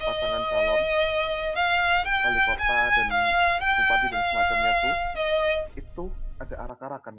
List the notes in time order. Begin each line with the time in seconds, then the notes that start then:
0.00 D#5
1.55 F5
2.05 G5
2.58 G#5
3.10 F5
3.60 G5
4.11 F5
5.15 D#5